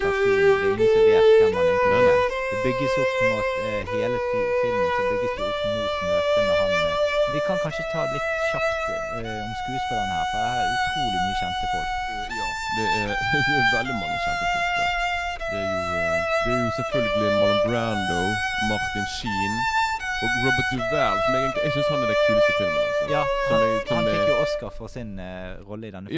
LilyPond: \new Staff \with { instrumentName = "violin" } { \time 4/4 \tempo 4 = 78 g'4 a'4 b'4 c''4~ | c''4 b'2 d''4~ | d''2 e''2 | fis''1 |
a''4 g''4 f''2 | e''2 d''4 fis''4~ | fis''4 a''4 fis''4 e''4 | d''2 cis''4 d''4 | }